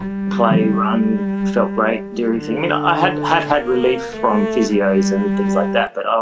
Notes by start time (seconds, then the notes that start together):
0.00 G3
2.36 D3
3.53 A#3
4.12 A3
4.72 G3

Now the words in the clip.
play, run, felt great, do everything. I mean, I had had had relief from physios and things like that, but I